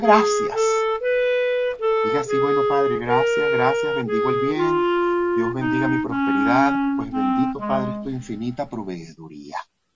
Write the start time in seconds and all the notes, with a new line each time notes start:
0.00 G#4
0.52 A4
1.00 B4
1.79 A4
2.26 G#4
3.06 A#4
4.05 G#4
4.55 F4
5.56 D#4
6.07 C#4
7.08 C4
7.55 G#3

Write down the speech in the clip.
gracias. Diga así, bueno, Padre, gracias, gracias, bendigo el bien, Dios bendiga mi prosperidad, pues bendito Padre es tu infinita proveeduría.